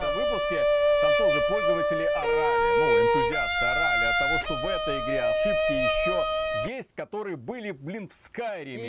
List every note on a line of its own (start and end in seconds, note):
0.00 2.22 D5
2.22 3.32 A#4
3.32 4.43 F5
4.45 6.67 D#5